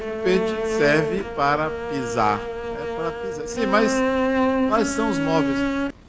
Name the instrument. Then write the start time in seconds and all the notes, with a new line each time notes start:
cello
0.00 A3
1.20 A#3
3.56 C4
4.73 C#4